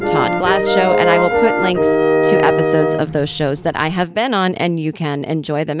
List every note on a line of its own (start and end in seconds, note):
0.00 0.21 G#3
0.00 0.43 D4
0.00 0.44 F4
0.00 0.43 F5
0.21 0.43 F3
0.43 0.87 G3
0.43 1.30 D#4
0.43 0.87 A#4
0.43 0.65 D#5
0.65 1.74 F5
0.87 1.30 G#3
0.87 1.30 C5
1.30 1.74 A#3
1.30 1.74 D4
1.30 1.51 A#4
1.52 1.73 F4
1.73 3.05 D#3
1.73 3.04 A#3
1.73 3.04 G4
1.73 3.05 D#5